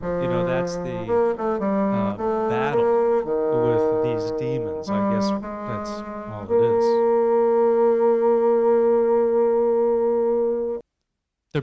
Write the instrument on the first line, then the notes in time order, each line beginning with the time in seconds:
bassoon
0.01 F3
1.06 A#3
1.37 A3
1.59 G3
2.17 A3
2.70 A#3
3.24 D#3
4.86 G3
5.41 G#3
6.47 A#3